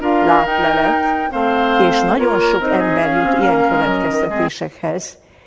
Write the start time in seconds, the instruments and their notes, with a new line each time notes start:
0.00 bassoon D4, clarinet F4, oboe A#4, flute F5
0.43 bassoon D#4, clarinet D#4, flute G5
1.31 bassoon A3, clarinet C4, oboe C5, flute F5
2.16 bassoon A#3, clarinet F4, oboe A#4, flute C#5
2.59 bassoon C4, clarinet D#4, flute D#5
2.78 oboe G#4
3.01 clarinet C#4, bassoon C#4, flute F5
3.23 bassoon C4
3.41 bassoon A#3, oboe A#4
3.68 bassoon G#3
3.84 bassoon F#3, flute D#5
4.10 bassoon D#3
4.29 bassoon G#3, clarinet C4, oboe G#4